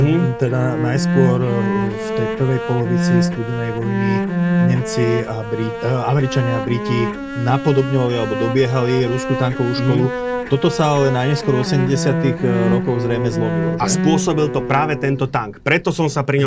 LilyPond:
\new Staff \with { instrumentName = "cello" } { \time 4/4 \tempo 4 = 126 ais4 dis4 f4 g4 | a4 ais4 f4 ais4 | g4 f4 a4 ais4~ | ais4 c'4 gis4 cis'4~ |
cis'4 c'4 ais4 c'4 | cis'4 b4 ais4 b8 ais8 | gis8 fis8 e4 fis4 b,4 | e4 fis4 b,2 | }